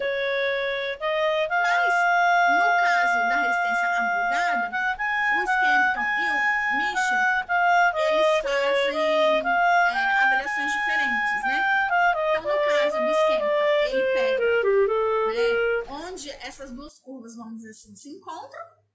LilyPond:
\new Staff \with { instrumentName = "clarinet" } { \time 4/4 \tempo 4 = 121 cis''2 dis''4 f''4~ | f''1~ | f''4. fis''8 gis''4 fis''4 | gis''2 fis''4 f''4 |
dis''4 cis''4 dis''4 f''4 | g''4 gis''2 g''4 | f''8 dis''8 d''4 dis''4 d''4 | c''4 ais'8 g'8 a'4 ais'4 | }